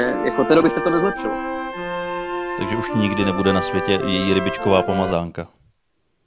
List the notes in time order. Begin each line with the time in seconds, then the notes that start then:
0.00 D4 F4 A4 F5
0.27 A3
0.58 A#3 D5 G5
1.13 C4 E4 C5
1.72 F3 F4 A5
2.27 F4
2.58 E4
2.87 D4 D5
3.18 C4
3.43 B3 G4 G5
3.98 C4 C5 E5
4.27 E4
4.56 A3 F4 F5
4.85 G3 G4 B4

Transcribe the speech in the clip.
jako té doby se to nezlepšilo. Takže už nikdy nebude na světě její rybičková pomazánka.